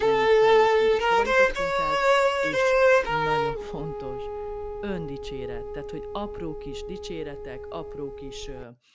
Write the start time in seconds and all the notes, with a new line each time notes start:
0.00 A4
0.99 A#4
1.25 C5
1.55 C#5
2.53 C5
3.05 A#4
3.55 G#4